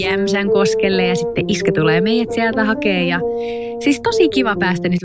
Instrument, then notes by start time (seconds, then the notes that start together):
tuba
0.01 G3
0.45 A3
0.91 A#3
1.36 F3
1.59 G3
1.81 A3
2.27 A#3
2.51 C4
2.74 D4
2.95 C4
3.16 A#3
4.09 A3
4.31 G3
4.55 F3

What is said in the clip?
Jämsän koskelle ja sitten iskä tulee meidät sieltä hakee ja siis tosi kiva päästä nyt